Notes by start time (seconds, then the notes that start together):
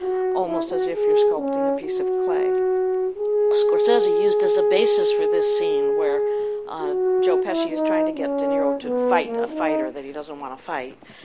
0.00 F#4
0.46 E4
0.70 F#4
0.92 G#4
1.36 C#4
1.82 F#4
3.15 G#4
6.79 F#4
7.47 E4
7.68 D#4
8.13 C#4
8.81 B3
9.24 A#3
9.47 D#4